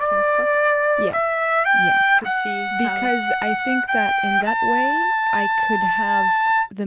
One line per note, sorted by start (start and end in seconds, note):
0.00 1.11 D5
1.12 1.65 E5
1.65 2.20 G5
2.24 3.87 F#5
3.87 4.43 G5
4.45 6.68 A5